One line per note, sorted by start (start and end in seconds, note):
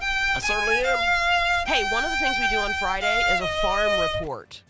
0.00 0.41 G5
0.42 0.83 G#5
0.83 1.65 F5
1.65 3.00 G5
3.00 3.40 F5
3.40 4.23 D#5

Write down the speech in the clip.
I certainly am. Hey, one of the things we do on Friday is a farm report.